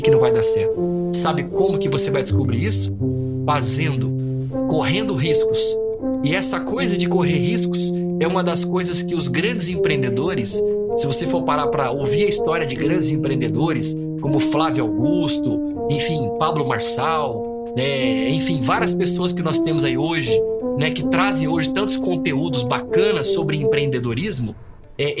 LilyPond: \new Staff \with { instrumentName = "tuba" } { \time 4/4 \tempo 4 = 80 a4 f4 g4 g,4 | c2 c'4 a4 | c'4 f2.~ | f4 g4 gis8 ais8 c'8 ais8 |
gis8 ais8 dis2 dis'4 | d'4 ais2. | c'4 f4 e'4 a8 b8 | c'2 b8 a8 g8 a8 | }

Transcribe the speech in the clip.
que não vai dar certo. Sabe como que você vai descobrir isso? Fazendo, correndo riscos. E essa coisa de correr riscos é uma das coisas que os grandes empreendedores, se você for parar para ouvir a história de grandes empreendedores, como Flávio Augusto, enfim, Pablo Marçal, né, enfim, várias pessoas que nós temos aí hoje, né, que trazem hoje tantos conteúdos bacanas sobre empreendedorismo, é,